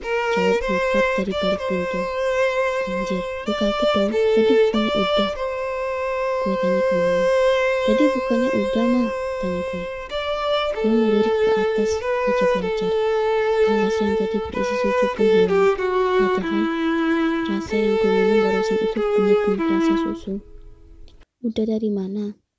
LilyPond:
\new Staff \with { instrumentName = "violin" } { \time 4/4 \tempo 4 = 95 ais'4 c''4 d''8 c''4.~ | c''4. d''4 a'4 d''8~ | d''8 c''2.~ c''8~ | c''1 |
d''4 a'2 b'4 | a'2. b'4 | a'8 g'8 fis'4 e'2 | a'2 gis'4 e'4 | }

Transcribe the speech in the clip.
Jawab nyokap dari balik pintu. Anjir, gue kaget dong. Tadi bukannya udah. Gue tanya ke mama. Tadi bukannya udah mah? Tanya gue. Gue melirik ke atas meja belajar. Gelas yang tadi berisi susu pun hilang. Padahal Rasa yang gue minum barusan itu bener-bener rasa susu. Udah dari mana?